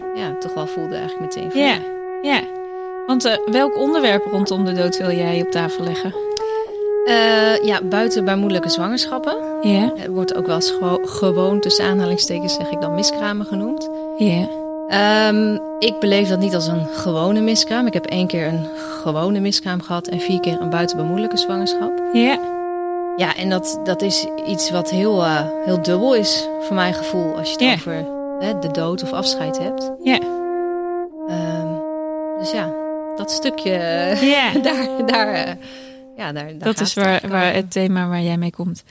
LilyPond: \new Staff \with { instrumentName = "horn" } { \time 4/4 \tempo 4 = 54 fis'2. gis'4 | fis'4. gis'16 a'16 gis'4 fis'8 e'8 | dis'4 fis'4 gis'4 d'4 | dis'1~ |
dis'2 f'2~ | f'4 dis'2.~ | dis'4 cis'4 c'4 f'4 | dis'2~ dis'8 cis'8 c'4 | }